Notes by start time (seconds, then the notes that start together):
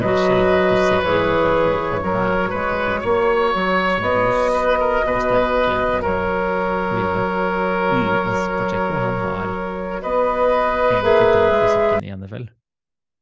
0.00 F#3 F#4 B4 D#5
1.02 E3 G#4 C#5
1.99 F#3 F#4 A#4
2.49 G#3 B4
3.00 A#3 C#5
3.54 F#3
4.01 B3 D#5
4.53 B4
4.80 A#4
5.03 B2 B4
6.01 F#3 A#4 C#5
10.02 B3 B4 D#5
11.02 A#3 G#4 E5
11.50 G#3